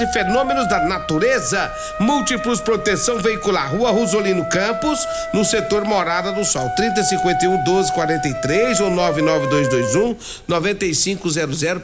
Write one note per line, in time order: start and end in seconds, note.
0.00 0.45 F#5
0.45 0.90 F5
0.90 3.81 D#5
3.82 6.51 E5
6.51 8.29 F#5
8.29 8.96 E5
8.98 9.19 D5
9.19 10.08 C5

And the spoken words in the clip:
e fenômenos da natureza. Múltiplos Proteção Veicular, Rua Rosolino Campos, no setor Morada do Sol. 3051 1243 ou 99221 9500.